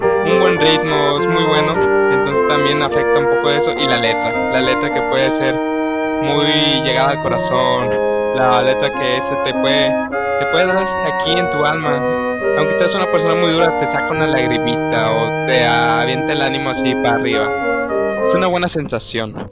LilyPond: <<
  \new Staff \with { instrumentName = "trumpet" } { \time 4/4 \tempo 4 = 104 d''2 c''4 ais'4 | c''4 d''8 ais'8 f''2~ | f''4 g''2. | ais''4. gis''2~ gis''8~ |
gis''4. f''4 ais''4 fis''8~ | fis''8 dis''2. f''8~ | f''8 g''2.~ g''8~ | g''2 f''4 dis''4 | }
  \new Staff \with { instrumentName = "horn" } { \time 4/4 g'4 f'8 g'8 a'4 g'4 | f'2. ais'4~ | ais'1~ | ais'8 cis''4 c''2 cis''8~ |
cis''8 dis''4 cis''2~ cis''8~ | cis''8 b'4 cis''4 c''4 ais'8~ | ais'1~ | ais'4 gis'4. cis''8 ais'8 c''8 | }
  \new Staff \with { instrumentName = "trombone" } { \time 4/4 ais8 c'8 d'8 e'8 f'8 dis'8 d'4 | c'4 ais4. c'8 d'8 dis'8 | f'8 d'8 dis'2.~ | dis'2.~ dis'8 f'8~ |
f'8 dis'4 gis'4 fis'4.~ | fis'4. ais'4 gis'4 d'8~ | d'8 dis'2.~ dis'8~ | dis'2 cis'4. c'8 | }
  \new Staff \with { instrumentName = "tuba" } { \time 4/4 g8 a8 ais4 f4 g4 | a4 ais2~ ais8 c'8 | d'8 ais8 dis'2 dis4~ | dis8 f8 fis8 gis2 cis'8~ |
cis'8 c'4 cis'4 fis4 ais8~ | ais8 b4 g4 gis4 ais8~ | ais8 dis2.~ dis8 | dis'4 c'4 cis'8 ais8 g8 a8 | }
>>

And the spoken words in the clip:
un buen ritmo, es muy bueno, entonces también afecta un poco de eso y la letra, la letra que puede ser muy llegada al corazón, la letra que se te puede te puede dar aquí en tu alma. Aunque seas una persona muy dura, te saca una lagrimita o te avienta el ánimo así para arriba. Es una buena sensación.